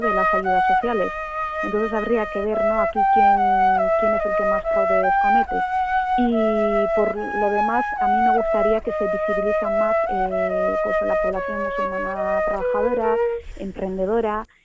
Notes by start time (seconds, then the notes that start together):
0.00 D#5
0.43 F#5
0.81 D#5
2.51 E5
2.95 G5
3.36 F#5
3.78 E5
4.19 D#5
4.63 E5
5.03 G5
5.46 F#5
6.30 E5
7.15 G#5
7.97 F#5
8.37 E5
8.84 D#5
9.64 E5
10.06 F#5
10.29 E5
10.49 D#5
11.33 C#5
12.15 D#5
12.59 B4
13.01 A#4